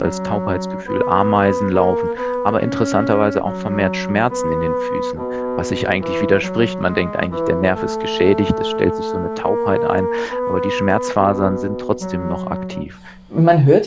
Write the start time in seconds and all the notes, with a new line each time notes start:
0.00 F#3
0.85 B3
1.72 A#3
2.15 B3
2.56 C#4
3.44 F#3
4.28 B3
5.15 B2
5.99 E3
6.41 F#3
6.86 G#3
7.29 E3
7.73 A3
9.41 A#3
10.28 B3
11.15 B2
11.99 F#3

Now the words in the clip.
als Taubheitsgefühl, Ameisen laufen, aber interessanterweise auch vermehrt Schmerzen in den Füßen, was sich eigentlich widerspricht. Man denkt eigentlich, der Nerv ist geschädigt, es stellt sich so eine Taubheit ein, aber die Schmerzfasern sind trotzdem noch aktiv. Man hört